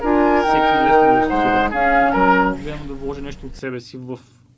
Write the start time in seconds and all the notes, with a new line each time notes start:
0.00 D4 F4 A#4 G#5
0.42 D#4 G5
0.87 D#3
1.27 G#3 C5 F#5
1.69 C#4 G#4 F5
2.11 F#3 A#4 A#5